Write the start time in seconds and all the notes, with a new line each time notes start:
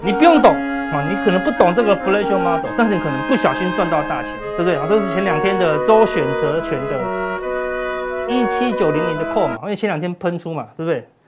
0.00 A#3 C#4 A#4 F#5
0.21 C4
0.42 C#4 G#4 F5
0.90 C#3
1.53 D#4
1.75 C#4 F4
1.98 C4 D#4
2.18 A#3 C#4 A#4 G5
2.61 G#3 D#4 C5 G#5
4.38 G#4 D#5
4.79 C#4 C#5 E5
5.21 A#3 F#4 F#5
5.66 B3 B4 D#5
6.11 A#3
6.52 G#3 E4 E5
6.78 G#4
6.98 F#3 F#4 A#4
7.40 B3 B4 D#5
8.09 E5
8.24 A#3 C#5 F#5
8.69 B3 B4 D#5
8.92 A#3
9.14 G#3 E4 E5
9.38 A#4